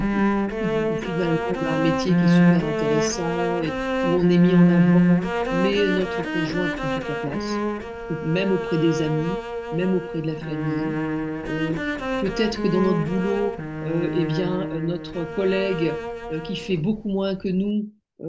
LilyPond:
\new Staff \with { instrumentName = "cello" } { \time 4/4 \tempo 4 = 115 g4 a4 ais4 c'4 | f4 a4 ais4 c'4 | f2 ais8 c'8 d'8 ais8 | dis'8 d'8 c'8 ais8 gis4 ais4~ |
ais1 | dis2 dis'8 d'8 c'8 ais8 | gis4 ais4 dis2~ | dis4 ais2. | }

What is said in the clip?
couple, mmh où finalement on a un métier qui est super intéressant et où on est mis en avant, mais notre conjoint prend toute la place, même auprès des amis, même auprès de la famille. Euh, peut-être que dans notre boulot, euh, eh bien, notre collègue euh, qui fait beaucoup moins que nous